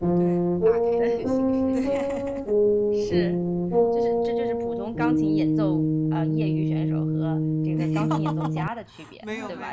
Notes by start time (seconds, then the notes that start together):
0.01 F3
0.60 A#3
1.24 C4
1.84 C#4
2.46 G#3
3.11 F3
3.71 A#3
4.95 D#3